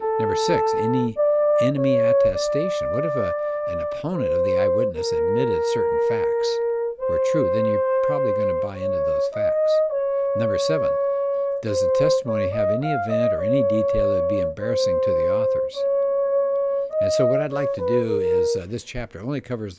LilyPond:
\new Staff \with { instrumentName = "horn" } { \time 4/4 \tempo 4 = 103 a'2 d''4 cis''4 | d''2. c''4~ | c''8 ais'2.~ ais'8 | c''2. cis''4 |
dis''4 cis''2. | c''4 cis''8 dis''8 f''8 dis''8 cis''4~ | cis''4 c''2 cis''4~ | cis''4 dis''4 cis''8 b'8 ais'4 | }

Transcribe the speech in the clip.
Number six, any enemy attestation. What if a, an opponent of the eyewitness admitted certain facts were true? Then you're probably going to buy into those facts. Number seven, does the testimony have any event or any detail that would be embarrassing to the authors? And so, what I'd like to do is uh, this chapter only covers